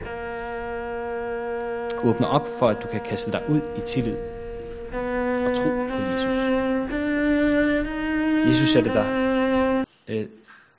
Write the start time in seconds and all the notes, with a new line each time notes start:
0.04 A#3
4.92 B3
5.89 C4
6.90 D4
7.85 D#4
8.87 C4